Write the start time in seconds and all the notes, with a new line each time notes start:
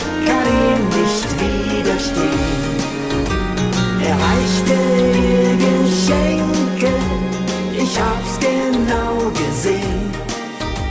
0.03 D#4
0.41 C4
0.81 G#3
1.26 C#4
2.90 C#3
3.30 F#3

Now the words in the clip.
kann ihm nicht widerstehen. Er reichte ihr Geschenke, ich hab's genau gesehen.